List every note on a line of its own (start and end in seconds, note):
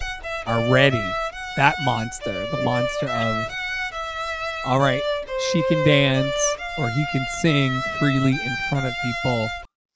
0.00 0.20 F#5
0.23 0.45 E5
0.46 0.89 D5
0.89 1.31 E5
1.31 2.19 F#5
2.20 3.06 D5
3.06 3.49 E5
3.49 3.91 F#5
3.91 4.79 E5
4.79 5.23 D5
5.27 6.13 C5
6.13 6.57 D5
6.58 7.45 F5
7.45 8.31 E5
8.31 8.74 G5
8.74 9.62 F5